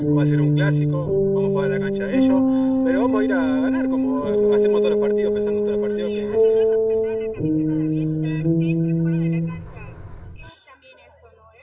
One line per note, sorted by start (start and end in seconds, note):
0.00 1.05 D3
1.07 2.11 G3
2.11 4.22 C4
4.23 6.31 G#3
6.31 7.36 A3
7.39 8.41 D#3
8.41 9.46 E3